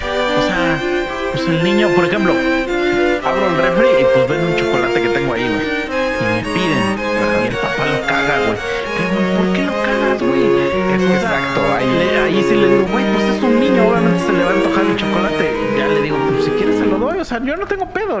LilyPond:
<<
  \new Staff \with { instrumentName = "violin" } { \time 4/4 \tempo 4 = 112 g''2. a''4 | g''4 f''4 e''4 c''4 | f''2 g''4 gis''4 | ais''4 gis''4 fis''4 f''4 |
fis''8 gis''8 dis''2 cis''4~ | cis''8 fis''8 f''4 dis''4 cis''4 | dis''4 c''4 cis''2 | dis''4 b'4 ais'8 gis'4. | }
  \new Staff \with { instrumentName = "violin" } { \time 4/4 d''4 c''2.~ | c''4. b'8 c''2~ | c''4 ais'2 c''4 | cis''4 c''4 cis''8 dis''8 f''8 dis''8 |
cis''2 c''4 gis'4 | ais'8 c''8 cis''4 c''4 gis'4 | ais'4 gis'4. f'8 g'8 gis'8 | ais'4. gis'8 g'4 dis'4 | }
  \new Staff \with { instrumentName = "viola" } { \time 4/4 g'8 d'8 e'8 f'8 g'8 e'8 f'4 | e'4 f'4 g'2 | f'2 dis'2~ | dis'2 ais'4 gis'4 |
ais'2 gis'8 fis'8 f'4 | fis'4 gis'4. fis'8 f'4 | dis'2 cis'4 e'4 | dis'2 cis'8 b4. | }
  \new Staff \with { instrumentName = "cello" } { \time 4/4 b4 c'8 d'8 e'8 c'8 f'4 | c'4 d'4 c'4 ais4 | a4 ais4 dis'8 d'8 c'8 ais8 | gis8 g8 gis4 ais8 c'8 cis'8 c'8 |
ais8 gis8 fis4 gis4 cis4 | fis4 cis4 gis4 cis4 | g4 gis8 fis8 f8 ais4 gis8 | g8 dis8 gis4 dis4 gis,4 | }
>>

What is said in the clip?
O sea, pues el niño, por ejemplo, abro el refri y pues ven un chocolate que tengo ahí, güey. Y me piden. Ajá. Y el papá lo caga, güey. Le digo, ¿por qué lo cagas, güey? Es que exacto, ahí- le- ahí sí le digo, güey, pues es un niño, obviamente se le va a antojar el chocolate. Ya le digo, pues si quieres se lo doy. O sea, yo no tengo pedo.